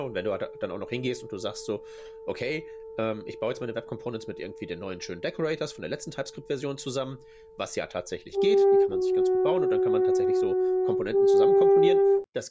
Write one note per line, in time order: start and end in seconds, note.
0.00 8.33 A4
8.33 8.88 G4
8.90 11.10 F#4
11.10 12.21 G4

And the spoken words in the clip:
und wenn du dann auch noch hingehst und du sagst so, okay, ähm, ich baue jetzt meine Web Components mit irgendwie den neuen schönen Decorators von der letzten TypeScript-Version zusammen, was ja tatsächlich geht, die kann man sich ganz gut bauen und dann kann man tatsächlich so Komponenten zusammen komponieren. Das